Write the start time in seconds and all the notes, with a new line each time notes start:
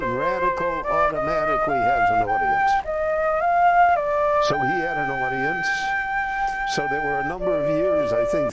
0.00 C5
0.83 D5
1.13 D#5
1.68 F5
2.26 G5
2.84 D#5
3.41 F5
3.96 D5
4.52 G5
7.39 D5